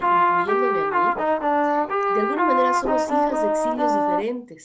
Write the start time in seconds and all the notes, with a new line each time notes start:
0.01 F4
0.47 G4
0.92 F4
1.18 D#4
1.41 D4
1.89 G4
2.37 F4
2.86 D#4
3.09 D4
3.31 D#4
3.77 D4